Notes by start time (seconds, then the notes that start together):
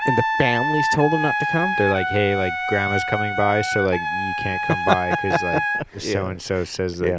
0.00 A5
0.98 G#5
1.94 F#5
3.90 G#5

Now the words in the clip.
and the families told them not to come They're like, hey, like grandma's coming by, so like you can't come by because like so and so says that Yeah.